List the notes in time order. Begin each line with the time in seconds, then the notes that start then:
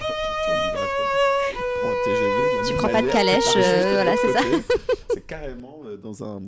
0.00 D#5
0.75 C#5
1.54 B4
3.06 A#4
3.82 B4